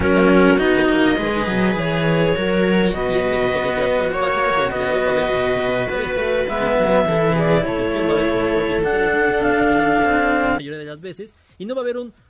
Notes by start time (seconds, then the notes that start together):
0.00 F#3 C#4 F#4 A#4
0.58 B3 D#4 D#5
0.89 A#3
1.17 G#3 G#4 B4
1.46 F#3
1.75 E3 C#5
2.36 F#3 F#4 A#4
2.93 B2 B4 D#5
3.52 B3
4.11 A#3 C#5
4.69 B3 B4 D#5
5.28 B2
5.87 B3 B4
6.15 A3
6.47 G#3 B3 E5
6.78 F#3
7.05 E3 E4 A4
7.34 G#4 D5
7.63 A3 A4 C#5
8.83 D4 F#5
9.42 F5
10.04 C4